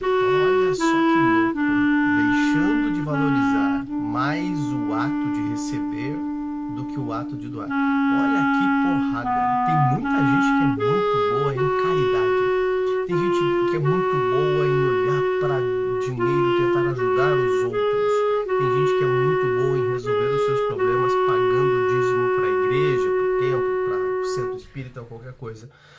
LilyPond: \new Staff \with { instrumentName = "clarinet" } { \time 4/4 \tempo 4 = 78 fis'4 e'4 d'2 | cis'4 d'2.~ | d'2 cis'2 | b4 cis'4 gis'4 fis'4~ |
fis'4 f'4 fis'2~ | fis'4 f'4 fis'4 gis'4 | fis'2 gis'4 fis'4~ | fis'1 | }